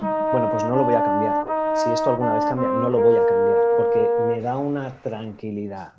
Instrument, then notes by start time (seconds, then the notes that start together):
trombone
0.00 D#4
0.72 D4
1.47 D#4
2.20 D4
2.55 C4
2.93 A#3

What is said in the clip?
Bueno, pues no lo voy a cambiar. Si esto alguna vez cambia, no lo voy a cambiar, porque me da una tranquilidad,